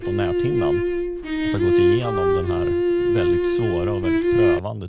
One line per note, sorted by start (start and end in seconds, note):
0.02 1.23 F4
1.23 1.59 D#4
1.59 1.99 F4
2.03 2.43 G4
2.43 4.03 F4
4.03 4.22 E4
4.22 4.59 F4